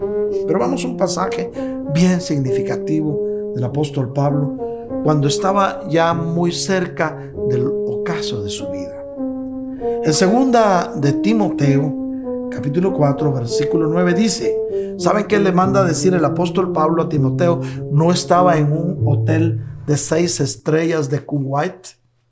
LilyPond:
\new Staff \with { instrumentName = "tuba" } { \time 4/4 \tempo 4 = 98 gis8 g8 f4 ais8 c'8 cis'4 | g4 gis4 cis4 c'8 ais8 | c'8 gis8 cis'4 cis2 | gis2 cis'4 c'4 |
ais2 dis'4 c'4 | b4 c'8 ais8 a4 ais8 a8 | g8 f8 e8 c8 d8 e8 f4 | c4 cis4 d4 a,4 | }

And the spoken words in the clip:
Pero vamos a un pasaje bien significativo del apóstol Pablo cuando estaba ya muy cerca del ocaso de su vida. En segunda de Timoteo, capítulo 4, versículo 9 dice, ¿Saben qué le manda a decir el apóstol Pablo a Timoteo? No estaba en un hotel de seis estrellas de Kuwait.